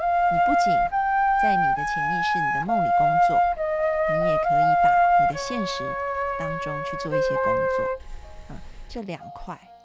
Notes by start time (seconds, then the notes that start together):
0.00 F5
0.91 G5
1.75 G#5
2.67 F5
3.56 D#5
4.44 F5
5.33 C#5
7.10 C5